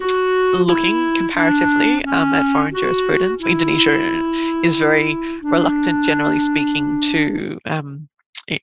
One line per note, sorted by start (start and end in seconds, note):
0.00 0.66 F#4
0.66 1.33 E4
1.34 2.01 D4
2.02 2.70 C#4
2.71 3.38 F#4
3.39 5.40 E4
5.40 7.42 D4